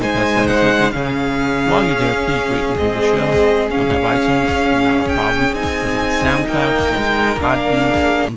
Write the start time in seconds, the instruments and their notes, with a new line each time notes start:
0.00 cello G#3, viola D#4, violin C5 G#5
0.47 violin F#5
0.91 cello C#3, viola C#4, violin G#4 F5
1.85 cello C#4
2.76 viola G#3, cello C4, violin D#5
3.69 cello C#4, viola C#4, violin F5
5.08 violin G5
5.52 cello C4, viola D#4, violin G#5
6.47 cello A#3, violin A#4 G5
6.95 cello G#3
7.36 cello A#3, viola D4, violin F5
7.84 violin G#4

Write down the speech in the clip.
the past episodes we've had. While you're there, please rate and review the show. Don't have iTunes? Not a problem. Show's on SoundCloud. It's also on Podbean. And